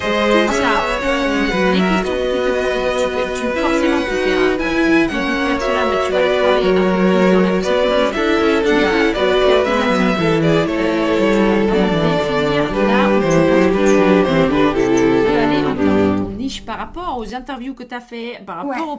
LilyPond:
<<
  \new Staff \with { instrumentName = "violin" } { \time 4/4 \tempo 4 = 118 dis''4 e''4 fis''4. e''8 | dis''2. e''8 fis''8~ | fis''4 gis''4 fis''4 e''4 | d''4 cis''2 d''4 |
e''4 fis''4 d''4 e''4~ | e''8 d''8 cis''2 d''4~ | d''4 b'4 c''4 b'4 | c''8 b'8 a'2 g'4 | }
  \new Staff \with { instrumentName = "violin" } { \time 4/4 c''4 cis''2 b'8 ais'8 | b'1~ | b'2 cis''2 | b'4 ais'2 b'4 |
a'2 b'2 | a'8 gis'8 a'2.~ | a'4 g'2.~ | g'2~ g'8 fis'8 d'4 | }
  \new Staff \with { instrumentName = "viola" } { \time 4/4 gis'2 cis'4 fis'4~ | fis'2. e'4 | fis'4 e'4 cis'4 fis'4~ | fis'1 |
e'4 d'8 e'8 fis'4 b4 | e'2. d'4~ | d'2 e'4 d'4 | c'8 d'8 e'4 d'8. c'16 b4 | }
  \new Staff \with { instrumentName = "cello" } { \time 4/4 gis4 cis'8 b8 ais8 gis8 fis4 | b2. cis'4 | dis'4 e'4 ais2 | b4 fis2 b8 cis'8 |
d'8 cis'8 d'8 cis'8 b8 a8 gis8 fis8 | e4 a4 g4 fis8 e8 | d4 g4 e8 fis8 g8 fis8 | e8 d8 c4 d4 g,4 | }
>>